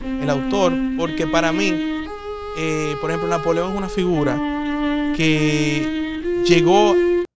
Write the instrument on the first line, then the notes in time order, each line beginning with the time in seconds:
viola
0.01 C4
1.04 D#4
2.05 G#4
4.14 D4
5.18 D#4
6.23 F4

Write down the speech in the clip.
el autor, porque para mí, eh, por ejemplo, Napoleón es una figura que llegó